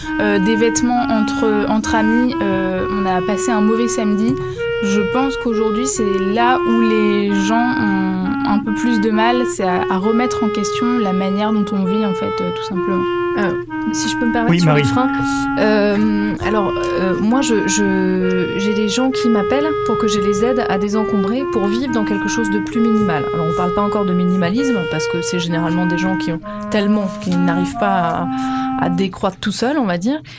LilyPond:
\new Staff \with { instrumentName = "clarinet" } { \time 4/4 \tempo 4 = 66 dis'4 cis'4 dis'8 e'8 fis'4~ | fis'4 ais'4 gis'8 fis'8 f'4 | dis'4 cis'8 dis'8 f'8 fis'8 gis'4~ | gis'4 a'4 f'4 dis'4 |
cis'4. dis'8 f'4 dis'4 | ais'4 gis'2 g'8 f'8 | dis'4 gis'2 ais'4 | dis'4 gis4 cis'8 ais8 c'4 | }